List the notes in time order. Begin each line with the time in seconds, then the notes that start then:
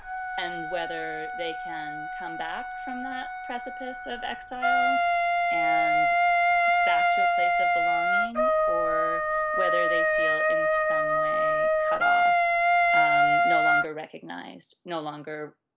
0.00 F#5
4.61 F5
8.35 D#5
12.00 F5